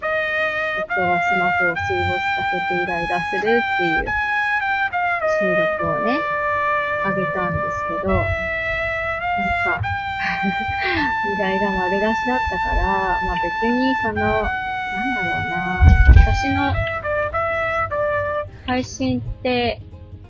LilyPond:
\new Staff \with { instrumentName = "trumpet" } { \time 4/4 \tempo 4 = 104 dis''4. f''4. g''4~ | g''4 gis''4 g''4 gis''4 | g''8 f''8 dis''4 d''2~ | d''2 e''2 |
f''4 g''2 a''4~ | a''1~ | a''8 g''8 fis''2. | g''4 e''8 d''8 e''4 d''4 | }